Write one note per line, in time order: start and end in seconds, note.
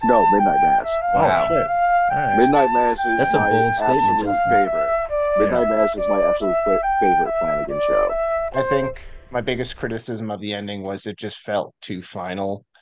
0.00 0.38 A5
0.38 0.81 G5
0.83 1.01 E5
1.01 1.23 F5
1.25 1.67 E5
1.67 2.09 F5
2.09 2.52 G5
2.52 2.95 A5
2.97 3.80 G5
3.80 4.23 A5
4.25 4.65 F5
4.65 5.08 E5
5.09 5.51 D5
5.54 5.96 E5
5.97 6.40 D5
6.40 6.82 E5
6.82 7.25 G5
7.25 7.68 E5
7.68 8.08 D5
8.08 8.51 E5
8.53 8.96 C5